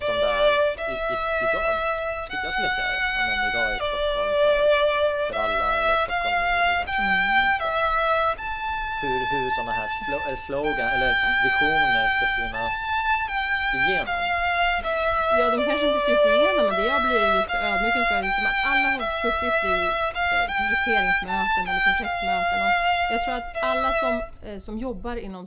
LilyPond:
\new Staff \with { instrumentName = "violin" } { \time 4/4 \tempo 4 = 79 d''4 e''2 fis''4~ | fis''4 d''2 e''4 | f''4 g''4 e''4 a''4~ | a''2 g''2~ |
g''8 a''4 g''4 f''4 e''8~ | e''8 d''4. e''4 f''4 | g''4 e''4. f''8 g''4 | a''8 g''8 f''2 e''4 | }